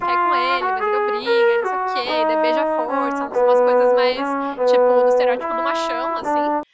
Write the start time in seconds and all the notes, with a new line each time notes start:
0.00 F4
0.61 F#4
0.80 G#4
1.25 A#4
1.63 F#4
2.08 D#4
2.88 C#4
3.34 B3
4.15 C#4
4.56 B3
5.39 E4
6.24 D4